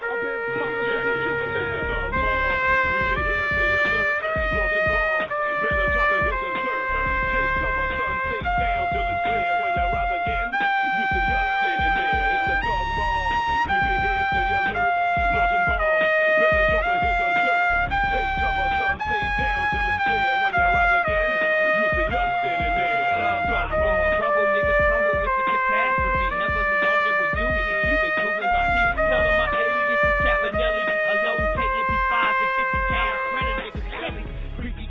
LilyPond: \new Staff \with { instrumentName = "trumpet" } { \time 4/4 \tempo 4 = 57 ais'2 c''4 d''4 | dis''4 d''4 c''2 | f''2 g''2 | ais''4 g''4 f''4 dis''4 |
f''4 g''4 gis''4 g''8 f''8 | dis''4 f''4. dis''8 d''4 | c''4 d''4 dis''4 f''8 dis''8 | d''4 dis''4 c''2 | }